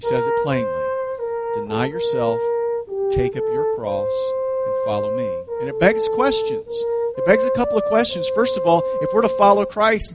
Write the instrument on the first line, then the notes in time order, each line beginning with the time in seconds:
horn
0.03 A#4
0.48 C5
1.18 A#4
1.68 A4
1.91 A#4
2.87 G4
3.32 A4
3.82 C5
5.47 A#4
5.68 A4
6.66 A#4
7.13 C5
7.60 D5
8.09 C5